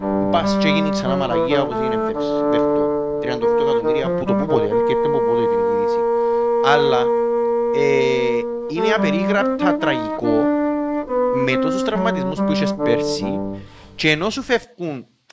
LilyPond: \new Staff \with { instrumentName = "bassoon" } { \time 4/4 \tempo 4 = 141 g,4 g4. fis8 e8 d8 | a4 d2. | ais4 dis8 f8 g8 dis8 ais4~ | ais1~ |
ais1~ | ais8 a8 g4 c'8 d'8 dis'4 | d'2 b4 c'4 | fis4 g4 d4 g,4 | }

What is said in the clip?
πας και γίνει ξανά μαλακία όπως έγινε πέρσι. Δεχτόν. 38 εκατομμύρια που το που πότε, αλήθεια έρχεται που πότε την είδηση. Αλλά ε, είναι απερίγραπτα τραγικό με τόσους τραυματισμούς που είχες πέρσι και ενώ σου φεύγουν